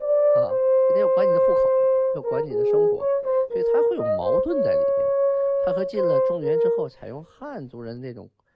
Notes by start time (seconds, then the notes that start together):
0.00 D5
0.48 C5
2.23 A#4
2.49 G#4
2.98 C#5
3.23 C5
3.50 A#4
3.96 D#5
4.22 C5
4.47 C#5
5.94 C5
6.42 A#4